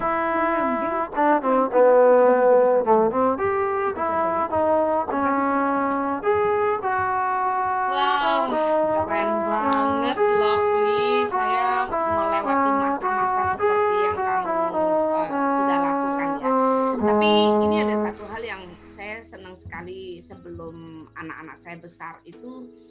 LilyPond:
\new Staff \with { instrumentName = "trombone" } { \time 4/4 \tempo 4 = 106 e'2 d'8 c'8 b4~ | b4 a8 c'8 g'4 e'4 | dis'4 cis'2 gis'4 | fis'2~ fis'8 e'8 dis'4 |
e'4 cis'4 gis'2 | fis'4 e'4 cis'4 fis'4 | gis'4 fis'8 e'8 dis'4 cis'4~ | cis'4 c'4 gis2 | }